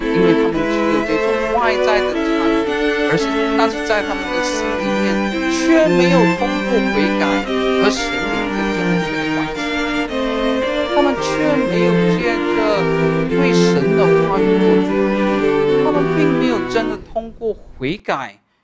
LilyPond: <<
  \new Staff \with { instrumentName = "violin" } { \time 4/4 \tempo 4 = 113 a'4 e''2 d''4 | e''4 fis''4 e''4 fis''4~ | fis''4 g''2 a''4 | g''4. f''8 dis''4 f''4 |
g''2 f''4 dis''4 | d''4 c''2 ais'4~ | ais'4 a'4 g'4 a'4 | b'4 a'4 g'4 fis'4 | }
  \new Staff \with { instrumentName = "violin" } { \time 4/4 e'4 b'4 c''4 b'4 | a'1 | b'2 c''2~ | c''4 b'4 g'4 ais'4~ |
ais'2. c''4~ | c''8 ais'4. a'4 f'4 | g'4 f'4 g'4 d'4~ | d'8 g'4 fis'4 e'4 dis'8 | }
  \new Staff \with { instrumentName = "viola" } { \time 4/4 c'4 e'4 a'4 fis'4 | e'4 d'4 cis'4 d'4~ | d'2 e'4 f'8 e'8 | d'8 c'8 d'4 c'4 d'4~ |
d'4 dis'4 d'4 c'4 | d'8 f'8 g'8 c'8 f'8 dis'8 d'4 | c'2~ c'8 ais8 a4 | g8 d'4 c'8 b2 | }
  \new Staff \with { instrumentName = "cello" } { \time 4/4 a4 gis4 a4 b4 | cis'4 d'4 a4 d'8 cis'8 | b8 a8 g4 c'4 f4 | g2 c'4 ais8 gis8 |
g8 f8 dis4 ais4 a4 | ais4 dis4 f4 ais4 | e4 f4 e4 fis4 | g4 d4 e4 b,4 | }
>>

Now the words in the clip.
因为他们只有这种外在的参与，而是但是在他们的心里面却没有通过悔改和神有一个正确的关系，他们却没有借着对神的话语做出回应，他们并没有真的通过悔改